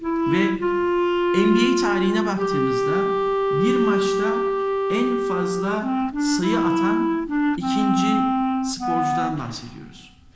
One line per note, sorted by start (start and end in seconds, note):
0.00 0.58 E4
0.58 2.33 F4
2.36 5.81 G4
5.81 6.11 C4
6.12 6.40 D4
6.40 7.27 E4
7.27 7.56 D4
7.59 8.75 C4
8.77 9.35 B3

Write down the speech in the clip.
Ve NBA tarihine baktığımızda bir maçta en fazla sayı atan ikinci sporcudan bahsediyoruz.